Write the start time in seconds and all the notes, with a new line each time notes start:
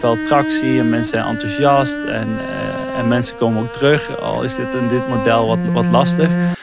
0.00 D#4
1.08 D4
2.16 C4
3.24 A#3
4.36 C4
5.46 F3